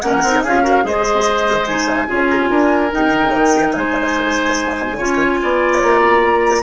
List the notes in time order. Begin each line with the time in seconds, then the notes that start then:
0.00 A#3 C#4 A#4 F#5
0.23 C4 D#4
0.44 C#4 F4 G#4 F5
0.62 F#4 A#4
0.83 G#3 G#4 C5 D#5
1.66 D#4 G#5
2.07 C#4 F4 G#4
2.29 A#5
2.40 G#5
2.49 D4 A#4
2.91 D#4 G5
3.35 D#3
3.73 G#3 C5 G#5
4.97 C#4 F4 C#5
5.42 B3 D5
5.82 A#3 A#5